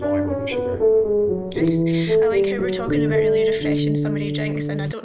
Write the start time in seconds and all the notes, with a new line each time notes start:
0.01 D4
0.27 C#4
0.51 B3
0.79 A3
1.03 G#3
1.28 F#3
1.57 E3
2.07 A3
2.31 G3
2.59 F#3
2.87 D3
3.12 A3
3.60 D3